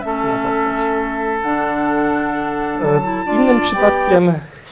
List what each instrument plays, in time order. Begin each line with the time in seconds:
0.00 bassoon A3, clarinet C#4, oboe A4, flute E5
1.41 bassoon D3, clarinet D4, flute F#5
2.79 bassoon F#3, flute A5
3.03 clarinet E4
3.25 bassoon D4, clarinet F4, oboe D5
3.72 bassoon B3, clarinet G4, flute G5